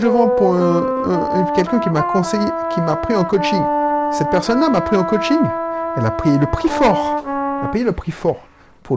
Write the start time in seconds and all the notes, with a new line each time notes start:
0.00 B3
0.57 C4
1.10 D4
1.65 E4
1.96 F4
2.22 E4
3.34 D4
4.44 E4
6.68 D4
7.23 C#4